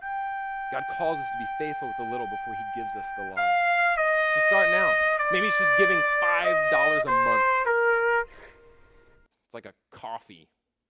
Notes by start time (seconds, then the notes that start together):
0.00 G5
3.36 F5
3.97 D#5
5.18 D5
6.43 D#5
7.07 C5
7.65 A#4